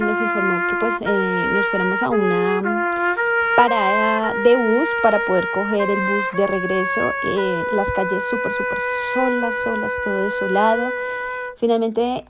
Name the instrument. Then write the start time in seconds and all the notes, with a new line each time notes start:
trumpet
0.00 F4
1.05 A#4
2.11 G#4
2.64 F4
3.16 A#4
3.67 C5
4.22 A#4
5.78 C5
6.33 C#5
7.37 B4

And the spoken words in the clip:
nos informó que pues eh, nos fuéramos a una parada de bus para poder coger el bus de regreso. Eh, las calles súper, súper solas, solas, todo desolado. Finalmente